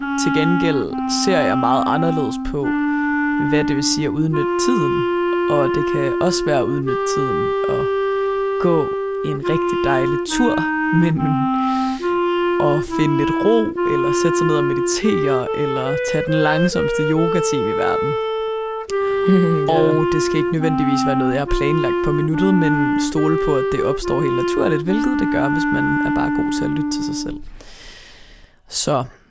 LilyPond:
\new Staff \with { instrumentName = "clarinet" } { \time 4/4 \tempo 4 = 70 cis'4 c'2 d'4~ | d'4 f'2. | g'2. f'4 | dis'4 c'4 f'4 e'4 |
f'4. g'8 a'8 b'8 c''8 ais'8 | a'2 g'4 f'4 | c'4 f'4 d'4 g'4 | f'4 d'2. | }